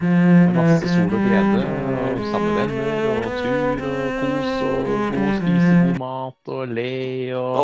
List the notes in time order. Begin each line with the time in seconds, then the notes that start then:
0.00 F3
0.54 E3
0.84 F3
1.08 G3
1.63 C3
2.16 G#3
2.69 A3
3.24 B3
3.78 C4
4.85 G#3
5.15 G3
5.40 F3